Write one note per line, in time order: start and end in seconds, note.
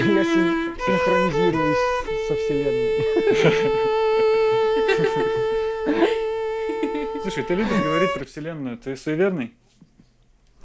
0.00 0.76 E4
0.79 1.30 B4
1.32 1.53 A4
1.53 2.04 B4
2.06 7.67 A4
7.67 8.19 C#5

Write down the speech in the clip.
Я син- синхронизируюсь со Вселенной. Слушай, ты любишь говорить про Вселенную, ты суеверный?